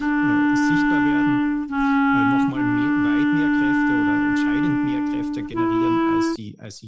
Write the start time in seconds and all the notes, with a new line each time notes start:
0.00 D4
1.68 C#4
2.52 D4
5.53 E4